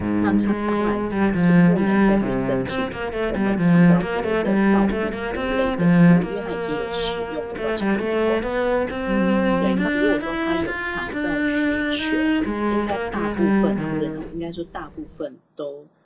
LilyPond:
\new Staff \with { instrumentName = "cello" } { \time 4/4 \tempo 4 = 135 gis,4 gis4. g8 f4 | g4 c4 c'8 ais8 a8 g8 | f4 ais8 a8 g4 a8 ais8 | c'4 f4 ais2~ |
ais4 a8 g8 a4 b4 | c'2 d'4 e'4 | f'4 d'2 dis'4 | gis4 ais8 gis8 g4 dis4 | }